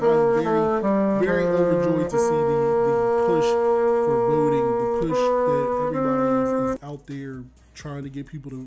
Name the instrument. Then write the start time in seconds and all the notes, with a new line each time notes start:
bassoon
0.00 A#3
0.43 A3
0.81 G3
1.25 F3
2.11 A#3
5.08 B3
5.92 C4